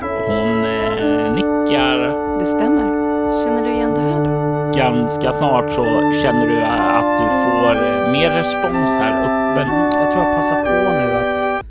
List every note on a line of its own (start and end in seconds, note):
0.00 0.98 C#4
0.00 0.97 E4
0.00 6.77 A4
0.00 0.98 E5
0.98 6.76 D4
0.98 3.89 D4
0.98 5.82 F#5
3.89 5.82 D3
5.82 7.27 D4
5.82 7.73 A5
6.76 7.73 F4
6.76 8.72 D5
7.28 7.75 C4
7.73 8.70 B3
7.73 9.67 G4
7.73 8.70 G5
8.70 9.67 C4
8.70 9.70 E5
8.70 10.64 A5
9.67 10.66 D4
9.67 10.64 F#4
9.67 11.61 D5
10.64 11.61 B3
10.64 11.61 G4
10.64 11.61 G5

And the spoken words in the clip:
hon eh, nickar. Det stämmer. Känner du igen det här då? Ganska snart så känner du att du får mer respons här uppe. Mm, jag tror jag passar på nu att